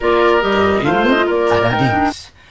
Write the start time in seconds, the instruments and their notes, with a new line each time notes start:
0.00 bassoon A#3, clarinet F4, oboe A#4, flute D5
0.41 bassoon G3, clarinet G4, flute D#5
0.82 bassoon A3, clarinet F4, oboe C5, flute F5
1.08 flute D#5
1.26 bassoon A#3, oboe A#4, flute D5
1.70 bassoon D#4, clarinet D#4, flute G5
1.91 clarinet D4